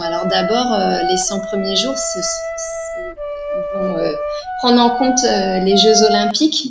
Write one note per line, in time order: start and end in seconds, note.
0.00 0.60 E5
0.60 1.23 F#5
1.26 3.16 E5
3.16 4.40 D5
4.40 5.67 F#5
5.68 6.31 F5